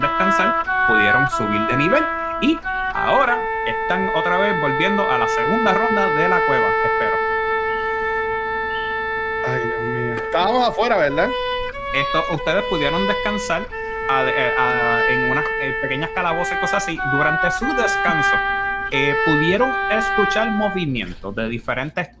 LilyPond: \new Staff \with { instrumentName = "oboe" } { \time 4/4 \tempo 4 = 92 e'4 fis'4 e'2 | fis'8 g'8 a'2.~ | a'1~ | a'1~ |
a'4 b'4 cis''4 b'4~ | b'4 a'2.~ | a'4 g'4 fis'4 g'4~ | g'4 a'4 g'2 | }